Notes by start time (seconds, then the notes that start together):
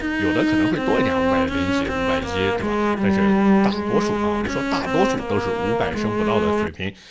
0.00 D#4
0.76 C4
1.48 C#4
1.88 C4
2.23 A#3
2.61 G#3
2.97 G3
3.71 G#3
4.47 C#4
4.84 C4
5.18 A#3
5.94 G#3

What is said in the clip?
有的可能会多一点，五百零几、五百一，对吧？但是大多数啊，我们说大多数。都是五百升不到的水平，